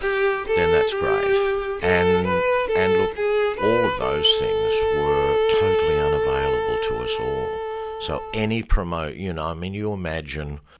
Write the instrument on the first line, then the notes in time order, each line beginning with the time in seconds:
violin
0.01 G4
0.47 A4
0.90 G4
1.81 A4
2.24 B4
2.67 A4
3.16 G#4
3.57 B4
4.00 A4